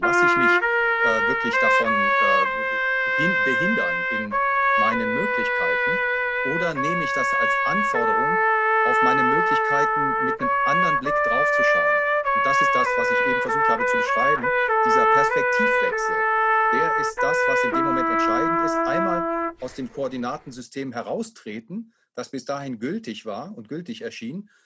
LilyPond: \new Staff \with { instrumentName = "trumpet" } { \time 4/4 \tempo 4 = 98 f'4 ais'4. c''8 cis''4 | c''2. cis''4 | b'2. cis''4~ | cis''4 a'2.~ |
a'4 cis''4 d''2 | cis''4 b'4 a'8 b'8 cis''8 b'8 | a'4 b'4 a'2 | b'4 e'2. | }